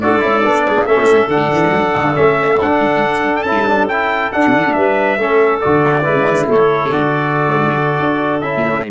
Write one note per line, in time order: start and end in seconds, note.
0.00 0.20 D4
0.00 0.19 F#4
0.00 0.66 A4
0.00 0.86 D5
0.19 0.43 C#4
0.19 0.41 E4
0.43 0.86 B3
0.43 0.87 D4
0.66 0.86 G#4
0.86 1.27 A3
0.86 1.30 C#4
0.86 4.75 A4
0.86 1.29 E5
1.27 1.49 D3
1.27 2.14 D4
1.27 2.15 F#5
1.52 1.70 E3
1.70 1.92 F#3
1.95 2.16 D3
2.14 2.60 A3
2.14 2.57 C#4
2.14 2.59 E5
2.60 3.46 D4
2.60 3.43 D4
2.60 3.36 F#5
3.36 3.43 G5
3.43 4.29 C#4
3.43 3.67 E4
3.43 3.86 A5
3.67 3.89 D4
3.88 4.31 E4
3.88 4.31 G5
4.31 5.18 D4
4.31 4.76 D4
4.31 4.72 F#5
4.72 5.18 G3
4.72 5.19 B4
4.72 5.59 E5
5.18 5.61 A3
5.18 5.62 C#4
5.18 6.02 A4
5.60 6.06 D3
5.60 6.03 F#4
5.60 6.46 D5
6.02 6.46 G#3
6.02 6.89 E4
6.02 6.45 B4
6.46 6.89 A3
6.46 8.83 A4
6.46 6.92 C#5
6.90 7.98 D3
6.90 8.42 F#4
6.90 8.40 D5
7.99 8.41 D4
8.40 8.83 C#4
8.40 8.83 E4
8.40 8.83 E5